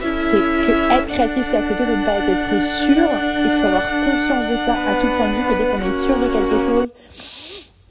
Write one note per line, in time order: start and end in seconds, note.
0.00 1.07 C#4
0.00 1.07 E4
0.00 4.75 A4
0.00 1.05 E5
1.07 5.80 D4
1.07 4.73 D4
1.07 6.85 F#5
4.73 5.79 B3
4.73 5.80 B4
5.79 6.85 A#3
5.79 6.85 C#4
5.79 6.85 F#4